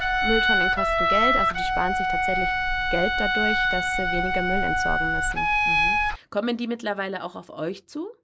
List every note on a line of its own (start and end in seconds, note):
0.00 0.76 F#5
0.76 1.53 E5
1.54 5.35 F#5
5.35 6.12 G#5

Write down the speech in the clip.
Mülltonnen kosten Geld, also die sparen sich tatsächlich Geld dadurch, dass sie weniger Müll entsorgen müssen. Mhm. Kommen die mittlerweile auch auf euch zu?